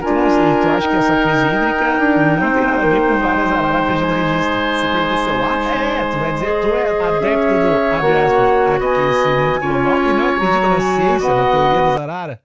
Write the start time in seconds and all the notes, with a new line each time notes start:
0.00 D4 F4 A#4 G#5
0.79 D#4 G5
1.99 D4
2.39 C4 C5
2.80 A#3
3.18 G#3
4.01 G#5
6.40 G#4 D#5
7.19 C#4 C#5 E5
7.98 A#3 F#4 F#5
8.79 B3 D#5 G#5
9.61 C#4 F4 C#5
10.38 F#3 F#4 A#5
10.79 G#5
11.19 B3 D#5 F#5